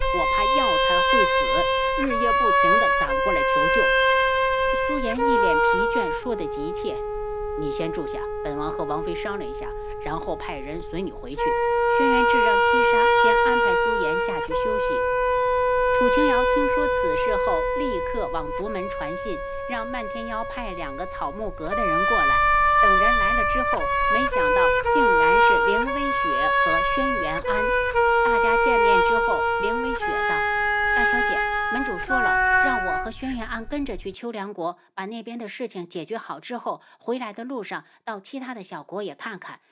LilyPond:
\new Staff \with { instrumentName = "oboe" } { \time 4/4 \tempo 4 = 58 c''2 cis''4 c''4~ | c''4 ais'4 gis'2~ | gis'2. ais'4~ | ais'2 b'2~ |
b'2 cis''2~ | cis''4 d''2 cis''8 b'8 | ais'4 cis''4. b'8 ais'4~ | ais'4 gis'2 fis'4 | }